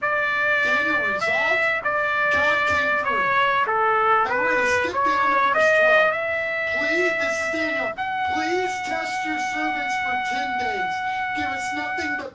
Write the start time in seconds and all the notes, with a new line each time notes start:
0.01 D5
1.20 E5
1.84 D5
3.04 C#5
3.67 A4
4.29 B4
4.93 C#5
5.54 D#5
6.11 E5
7.96 F#5